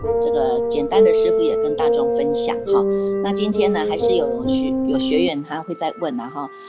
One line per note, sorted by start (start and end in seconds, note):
0.02 0.91 A#3
0.91 1.77 A3
1.77 2.65 A#3
2.65 3.52 G3
3.52 3.96 G#3
3.99 4.44 A#3
4.44 5.28 C4